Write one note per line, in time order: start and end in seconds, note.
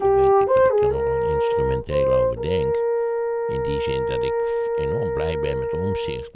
0.00 0.47 G4
0.47 0.70 C5
0.70 0.90 G#4
0.90 1.84 A#4
1.89 2.36 C5
2.36 6.34 A#4